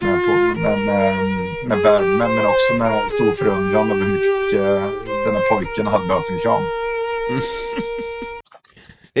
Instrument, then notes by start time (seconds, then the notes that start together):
violin
0.01 F4
0.55 A#4
1.71 G#4
1.98 G4
2.23 C5
2.85 A#4
3.10 G#4
3.37 G4
5.05 C5
5.63 A#4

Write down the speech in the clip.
med, på, med, med, med värme men också med stor förundran över hur mycket den här pojken hade behövt en kram. Mm. det